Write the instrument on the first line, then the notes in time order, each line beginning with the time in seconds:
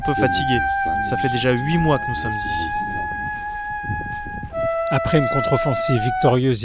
flute
0.00 G5
1.44 G#5
4.51 E5
5.95 F#5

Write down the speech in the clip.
peu fatigué. Ça fait déjà huit mois que nous sommes ici. Après une contre-offensive victorieuse